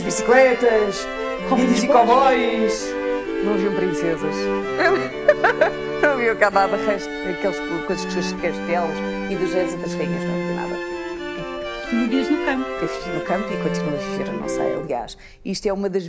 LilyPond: <<
  \new Staff \with { instrumentName = "violin" } { \time 4/4 \tempo 4 = 129 f''2 e''4 d''4~ | d''4 c''4 b'4 a'4~ | a'4 b'4 e''4 d''4~ | d''2 e''4 fis''4~ |
fis''4 a''4 g''2~ | g''4 a''2.~ | a''4 g''4 f''4 e''4 | f''8 e''8 d''2 c''4 | }
  \new Staff \with { instrumentName = "violin" } { \time 4/4 c''4 d''4. c''4. | b'4 a'4 g'2~ | g'8 fis'8 g'2 fis'4~ | fis'2 a'2~ |
a'2 b'2 | c''1 | d''4. e''8 a'8 b'8 c''4~ | c''2~ c''8 b'8 g'4 | }
  \new Staff \with { instrumentName = "viola" } { \time 4/4 a'4 g'4. a'16 ais'16 a'4 | e'2 d'4 e'4 | d'2 c'8 b8 a4~ | a2 cis'4 d'4~ |
d'1 | e'4 f'2.~ | f'4. e'8 f'4 g'4 | f'8 g'8 a'4 g'8. f'16 e'4 | }
  \new Staff \with { instrumentName = "cello" } { \time 4/4 a4 b4 c'4 fis4 | gis4 a4 b4 cis'4 | d'4 g4 c4 d4~ | d2 a4 d'4~ |
d'4 fis4 g2 | c'4 f2 f'8 e'8 | d'8 c'8 ais8 cis'8 d'4 c'8 ais8 | a8 g8 f4 g4 c4 | }
>>